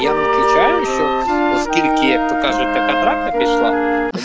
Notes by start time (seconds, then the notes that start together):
0.00 A#3 G4 D5 A#5
0.82 C4 D#5 A5
1.24 D4 F4 F5
1.64 D#4 A#4 G5
2.07 F5
2.48 G#3 C5
3.31 A#3 D4 A#4
3.71 G#4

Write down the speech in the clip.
я не виключаю, що оскільки, як то кажуть, така драка пішла, то